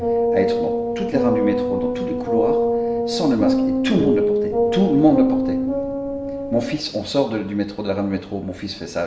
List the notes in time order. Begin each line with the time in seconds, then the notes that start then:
0.00 A#3
1.12 B3
2.25 A#3
3.39 C4
3.98 G#3
4.51 A#3
5.11 C4
5.66 C#4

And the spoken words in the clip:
à être dans toutes les rames du métro, dans tous les couloirs, sans le masque, et tout le monde le portait. Tout le monde le portait. Mon fils, on sort du métro, de la rame du métro, mon fils fait ça,